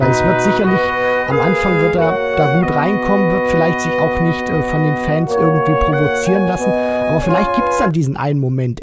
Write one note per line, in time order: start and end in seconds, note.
0.00 0.63 B2
0.00 0.63 D#4
0.00 0.65 F#4
0.00 0.66 B4
0.63 1.31 B3
0.63 1.29 F#4
0.63 1.97 B4
0.63 1.31 D#5
1.31 1.64 A#3
1.31 1.96 G#4
1.31 1.97 F5
1.66 1.97 G#3
1.96 2.63 A#3
1.96 7.23 F#4
1.96 2.64 C#5
1.96 2.62 F#5
2.62 5.26 B3
2.62 5.27 B4
2.62 5.26 D#5
5.26 6.58 A#3
5.26 6.59 C#5
5.26 5.92 C#5
5.92 6.25 F#5
6.25 7.90 G#5
6.58 7.24 B3
6.58 7.21 D#5
7.21 7.91 C#4
7.21 7.54 C#5
7.28 7.91 F4
7.57 7.90 B4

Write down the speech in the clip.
Weil es wird sicherlich, am Anfang wird er da gut reinkommen, wird vielleicht sich auch nicht äh, von den Fans irgendwie provozieren lassen. Aber vielleicht gibt es dann diesen einen Moment.